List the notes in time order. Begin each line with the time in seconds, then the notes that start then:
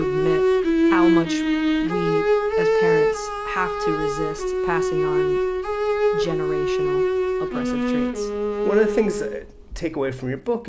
0.00 F#4
0.64 E4
1.24 D#4
1.89 G#4
2.50 A4
3.13 G#4
4.38 F#4
5.63 G#4
6.26 F#4
7.51 B3
8.13 G#3